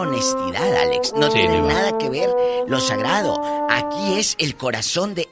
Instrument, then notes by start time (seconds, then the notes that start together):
trombone
0.00 C4
0.55 B3
1.09 A3
2.13 B3
2.67 C4
3.18 D4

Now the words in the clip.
honestidad, Alex. No Sí, tiene Diva. nada que ver lo sagrado. Aquí es el corazón de